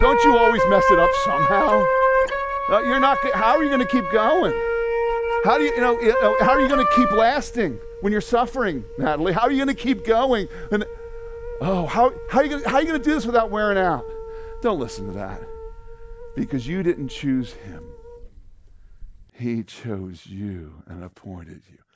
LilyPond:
\new Staff \with { instrumentName = "flute" } { \time 4/4 \tempo 4 = 105 ais'4 c''4 cis''4 c''4 | cis''2.~ cis''8. ais'16~ | ais'2~ ais'8. c''4 d''16~ | d''8. ais'2.~ ais'16~ |
ais'1~ | ais'1~ | ais'1~ | ais'1 | }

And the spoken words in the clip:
Don't you always mess it up somehow? Uh, you're not. How are you going to keep going? How do you, you know, you know how are you going to keep lasting when you're suffering, Natalie? How are you going to keep going? And oh, how how are you gonna, how are you going to do this without wearing out? Don't listen to that, because you didn't choose him. He chose you and appointed you.